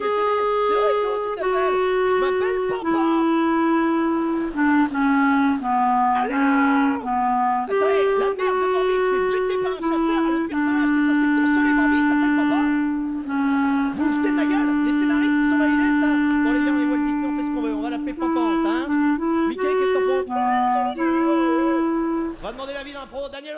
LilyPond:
\new Staff \with { instrumentName = "clarinet" } { \time 4/4 \tempo 4 = 86 gis'2 fis'2 | e'2~ e'8 d'8 cis'4 | b4 cis'4 b4 g'4 | fis'2 e'4 d'4~ |
d'2. cis'4 | d'1~ | d'2 e'4 d'8 e'8 | fis'4 b4 e'2 | }